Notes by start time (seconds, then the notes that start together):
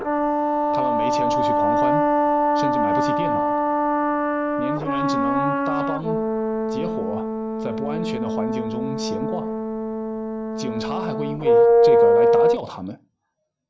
0.00 D4
4.81 C#4
5.99 A3
11.41 A#3